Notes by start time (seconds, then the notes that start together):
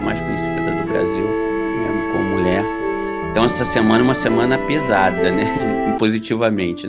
0.00 E3 E4 G#4 E5
0.85 A3 A4 C#5
2.79 G3
3.40 F#3 D4 D5
4.26 G3 B4 E5
4.72 C4
4.94 B3
5.15 A3 C4 A4
5.58 G4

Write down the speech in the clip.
mais conhecida do Brasil, é, como mulher. Então essa semana é uma semana pesada, né? Positivamente,